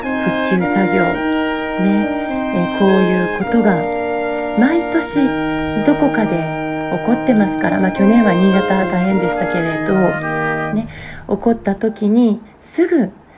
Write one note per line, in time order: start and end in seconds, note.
0.00 0.59 C4
0.00 0.57 D#4
0.00 0.59 C5
0.00 0.59 G#5
0.58 1.15 D4
0.58 1.14 F4
0.58 2.28 A#4
0.58 1.14 F5
1.14 3.41 D#4
1.14 2.00 D#4
1.14 2.84 G5
2.01 2.27 D4
2.27 2.84 C4
2.27 3.42 C5
2.85 3.42 G#3
2.85 3.40 G#5
3.40 5.10 A#3
3.40 5.12 D4
3.40 7.94 A#4
3.40 5.10 F5
5.10 7.36 D#3
5.10 9.09 D#4
5.10 8.52 G5
7.37 7.64 D#4
7.64 7.92 D4
7.94 8.22 C4
7.94 9.07 C5
8.22 8.50 A#3
8.52 8.79 G#3
8.52 9.64 F5
8.79 9.08 F3
9.09 9.65 A#3
9.09 9.65 D4
9.09 9.35 A#4
9.35 9.92 G#4
9.64 10.78 D#3
9.64 10.20 D#4
9.64 10.77 D#5
9.93 10.21 F4
10.20 10.76 A#3
10.20 10.78 G4